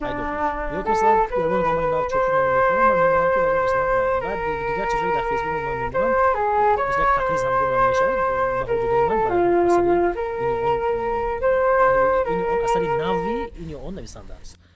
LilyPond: \new Staff \with { instrumentName = "flute" } { \time 4/4 \tempo 4 = 142 d'2 a'4 b'4~ | b'4 c''2.~ | c''2 ais'2~ | ais'2 c''4 gis'4 |
cis''4 c''2.~ | c''8 ais'4 a'8 f'2 | ais'2. c''4~ | c''4 ais'2. | }